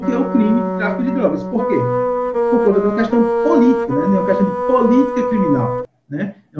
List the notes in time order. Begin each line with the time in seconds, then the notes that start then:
0.01 F#3
1.56 B3
2.33 A#3
2.70 G#3
3.10 A#3
3.88 B3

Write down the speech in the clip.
que o crime de tráfico de drogas. Por quê? Por conta de uma questão política, né? de uma questão de política criminal né?